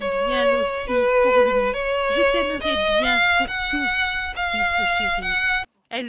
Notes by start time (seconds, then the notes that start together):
0.00 C#5
0.87 B4
1.73 C#5
2.60 D#5
3.03 F5
3.47 F#5
4.36 F5
5.21 F#5